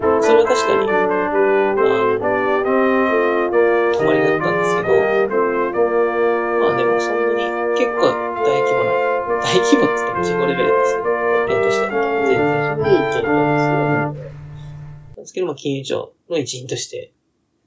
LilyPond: <<
  \new Staff \with { instrumentName = "trumpet" } { \time 4/4 \tempo 4 = 136 a'8 b'8 c''4 d''8 c''8 b'4 | c''4 d''4 dis''2 | d''4 dis''4 d''4 dis''4 | c''4 d''2.~ |
d''2. f''4~ | f''4 d''2 c''4~ | c''4 d''4 e''4 f''4~ | f''4 g''4 f''2 | }
  \new Staff \with { instrumentName = "horn" } { \time 4/4 e'4 a'2 g'4~ | g'8 fis'8 g'2 f'4~ | f'4 g'4 gis'4 g'4 | f'1~ |
f'2 ais'4 c''4~ | c''4 ais'2 a'4 | c''4 ais'2 a'4~ | a'1 | }
  \new Staff \with { instrumentName = "trombone" } { \time 4/4 c'8 d'8 e'4 d'2 | c'4 d'4 c'2 | ais2 f'4 ais4 | c'4 ais2.~ |
ais2 f'2~ | f'1~ | f'2 g'4 cis'4 | d'4 e'4 d'2 | }
  \new Staff \with { instrumentName = "tuba" } { \time 4/4 a4. g8 fis4 g4 | a4 b4 c'4 a4 | ais4 dis4 f4 g4 | a4 ais2.~ |
ais2. a4~ | a4 ais2 f4 | a4 ais4 g4 a4 | d4 cis4 d2 | }
>>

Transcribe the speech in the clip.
それは確かに、あの、泊まりだったんですけど、まあでもそんなに結構大規模な、大規模って言っても地方レベルですけど、大きな都市だったんで全然。うんいい経験ですね、んでもね。なんですけど、まあ金融庁の一員として、